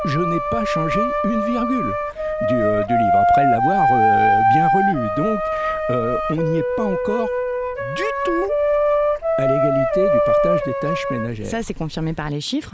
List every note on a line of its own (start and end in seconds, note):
0.00 2.12 D5
2.15 2.85 D#5
2.86 3.56 F5
3.56 4.93 G5
4.93 6.34 D#5
6.36 7.76 B4
7.76 8.46 C#5
8.47 9.18 D5
9.21 9.90 E5
9.90 10.60 D5
10.60 11.30 C#5